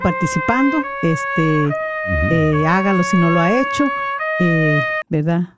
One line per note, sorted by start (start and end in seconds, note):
0.00 0.83 C5
0.83 1.66 C#5
1.69 2.52 D#5
2.52 4.19 C#5
4.19 5.02 D#5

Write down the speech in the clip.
participando. Este, eh, hágalo si no lo ha hecho, eh, ¿verdad?